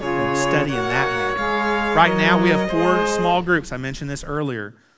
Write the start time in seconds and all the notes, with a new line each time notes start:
0.00 C#3 F4 G#4 C#5
0.67 A#3 F#4 C#5 F#5
1.36 G#3 G#4 F5
2.01 F#3 A#4 D#5
2.67 G#3 G#4 C5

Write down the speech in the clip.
and study in that manner. Right now, we have four small groups. I mentioned this earlier